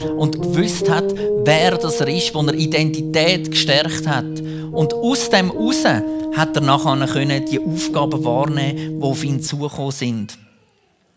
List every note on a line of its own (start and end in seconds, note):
0.00 0.38 D#3
0.39 0.78 F3
0.79 1.16 G3
1.16 1.56 G#3
1.57 2.35 A#3
2.35 4.72 D#3
4.72 5.51 A#3
5.54 7.90 D#4
7.90 9.47 D#3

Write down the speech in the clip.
und gewusst hat, wer das er ist, wo er Identität gestärkt hat. Und aus dem heraus hat er nachher die Aufgaben wahrnehmen, die auf ihn zugekommen sind.